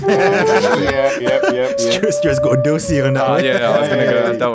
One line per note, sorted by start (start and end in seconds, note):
0.01 0.40 G4
0.40 0.59 A4
0.59 0.78 B4
0.78 1.18 C#5
1.22 1.62 D5
1.62 2.01 C#5
2.01 2.81 D5
2.81 3.60 C#5
3.60 4.41 D5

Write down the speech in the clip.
yeah, yep, yep, yep. Stuart's just got a dossier on that Oh one. yeah, I was gonna go. Don't